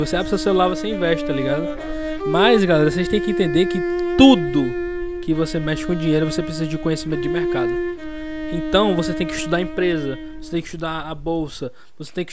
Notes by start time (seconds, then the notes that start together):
0.00 D#4
0.88 D4
1.78 D#4
2.19 G4
2.64 F4
5.33 D#4
7.10 F4
7.97 D#4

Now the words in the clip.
Você abre seu celular, você investe, tá ligado? Mas, galera, vocês têm que entender que tudo que você mexe com dinheiro, você precisa de conhecimento de mercado. Então, você tem que estudar empresa, você tem que estudar a bolsa, você tem que